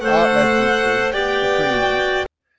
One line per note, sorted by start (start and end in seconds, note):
0.00 1.13 A3
0.00 1.13 A4
0.00 1.13 C5
0.00 1.12 F#5
1.12 2.26 B3
1.12 1.69 G4
1.12 2.26 D5
1.12 2.25 G5
1.69 2.26 F#4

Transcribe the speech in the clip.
art residency for three months.